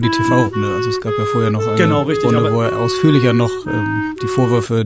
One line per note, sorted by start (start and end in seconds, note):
0.01 0.50 E4
0.50 1.02 F#4
1.03 1.54 G#4
1.55 2.07 A4
2.07 2.58 G#4
2.60 3.62 F#4
3.62 4.14 D#4
4.15 4.66 F#4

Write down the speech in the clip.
die TV-Runde. Also es gab ja vorher noch eine genau, richtig, Runde, wo er ausführlicher noch ähm, die Vorwürfe